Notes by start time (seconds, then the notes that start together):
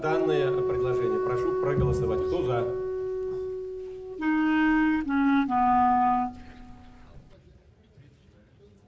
0.00 F#4
4.19 D#4
5.05 C#4
5.47 B3